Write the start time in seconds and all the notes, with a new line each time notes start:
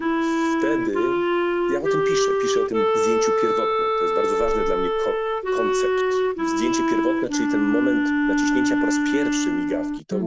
0.00 E4
0.92 F4
1.81 G4
2.70 A4
5.43 F#4
6.35 E4
7.29 D4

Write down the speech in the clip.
wtedy ja o tym piszę, piszę o tym zdjęciu pierwotnym. To jest bardzo ważny dla mnie ko koncept. Zdjęcie pierwotne, czyli ten moment naciśnięcia po raz pierwszy migawki, to mm.